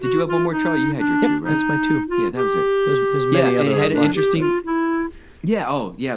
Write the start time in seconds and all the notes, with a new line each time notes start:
0.00 F#4
0.26 F4
0.49 D#4
0.95 D4
1.41 D#4
2.07 F4
2.35 G4
3.70 G#4
3.91 D4
4.14 G4
4.38 F4
4.63 E4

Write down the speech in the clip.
Did you have one more, Charlie? You had your yep, two, right? that's my two. yeah, that was it. There's, there's Yeah, many and other it had I an interesting. Yeah. Oh, yeah.